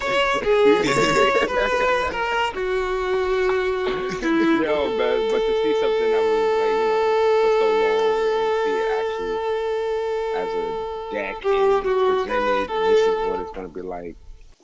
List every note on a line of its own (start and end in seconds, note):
0.00 0.42 C#5
0.43 0.85 G#4
0.85 1.47 C#5
1.47 2.10 B4
2.11 2.53 A#4
2.54 4.22 F#4
4.22 4.64 E4
4.65 11.41 A4
11.42 11.84 G4
11.84 12.27 F#4
12.28 12.67 B4
12.67 13.52 A4